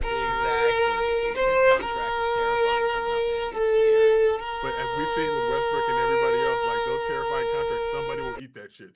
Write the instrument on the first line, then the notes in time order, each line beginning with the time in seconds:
violin
0.02 A#4
1.35 C5
1.81 A#4
3.52 A4
4.39 A#4